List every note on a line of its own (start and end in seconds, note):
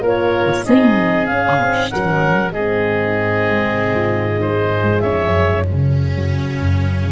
0.00 0.62 A#3
0.00 0.64 F4
0.00 0.64 A#4
0.07 0.64 C#5
0.64 1.29 C4
0.64 1.27 D#4
0.64 1.91 G#4
0.64 1.26 D#5
1.26 1.59 C#4
1.26 1.91 C#4
1.26 1.88 F5
1.59 1.90 C4
1.89 2.51 F#3
1.89 2.52 C#4
1.89 2.53 A#4
1.89 2.51 F#5
2.51 5.01 G#3
2.51 4.42 C4
2.51 4.40 G#4
2.51 4.99 D#5
4.41 5.64 G#4
4.41 5.02 C5
4.99 5.64 C#4
4.99 5.64 C#5
4.99 5.62 E5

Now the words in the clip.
حسین آشتیانی.